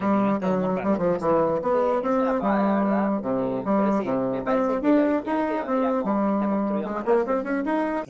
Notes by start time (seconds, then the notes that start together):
0.00 G3
0.41 F#3
0.83 G3
0.98 F3
1.20 E3
1.62 B3
2.02 C4
2.41 G3
3.22 C3
3.64 G3
4.04 C3
4.44 C4
4.81 D4
5.26 D#4
5.66 C4
6.04 G3
6.84 G#3
7.05 A#3
7.25 C4
7.43 C#4
7.65 D#4